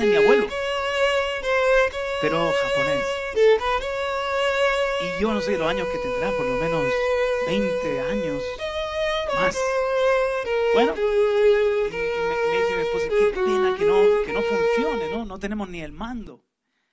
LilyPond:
\new Staff \with { instrumentName = "violin" } { \time 4/4 \tempo 4 = 126 gis'4 cis''2 c''4 | cis''2. a'8 b'8 | cis''2. b'4~ | b'1~ |
b'2 dis''4. cis''8 | c''2 ais'4 gis'4~ | gis'4 ais'2~ ais'8 gis'8 | fis'4 gis'4 ais'2 | }